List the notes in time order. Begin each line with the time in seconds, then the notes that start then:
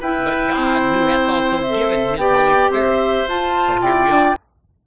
0.00 E4 B4 G5
0.54 C4 C5
1.62 A4 E5
2.16 B3 G4 D5 G5
2.69 C4 C5 E5
3.27 F4 A5
3.81 E4 D5 G5
4.07 D4